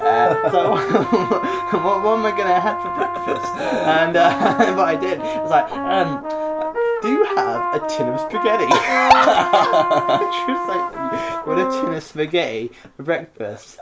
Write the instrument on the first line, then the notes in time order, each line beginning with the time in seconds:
trombone
0.00 A4
0.50 G4
1.02 F4
3.62 D#4
4.13 C#4
5.17 D#4
5.74 C#4
6.22 D#4
6.74 A#4
7.02 G#4
7.27 G4
7.53 F4
7.80 D#4
8.33 F4
8.85 C4
9.36 F4
10.93 E4
11.45 C4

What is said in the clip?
Uh, so what, what am I going to have for breakfast? And uh, what I did was like, um, do you have a tin of spaghetti? she was like, you want a tin of spaghetti for breakfast?